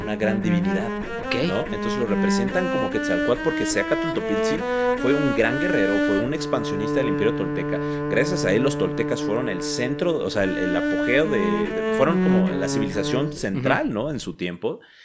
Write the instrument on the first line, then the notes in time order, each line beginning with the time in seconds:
cello
0.00 G#3
0.22 G3
0.43 F3
0.63 G3
0.80 G#3
1.06 A#3
1.24 C4
1.44 A#3
1.67 G#3
2.06 G3
2.51 C4
2.92 D4
3.36 D#4
3.74 E4
4.18 A3
4.58 B3
4.98 C#4
5.42 D4
6.25 D3
10.42 D4
11.23 G#3
11.69 A3
12.06 F#3
12.50 C#3
12.93 D3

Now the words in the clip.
una gran divinidad. Ok. ¿no? Entonces lo representan como Quetzalcoatl porque Seacatl Topiltzin fue un gran guerrero, fue un expansionista del imperio tolteca. Gracias a él los toltecas fueron el centro, o sea, el, el apogeo de, de- fueron como la civilización central, ¿no? En su tiempo.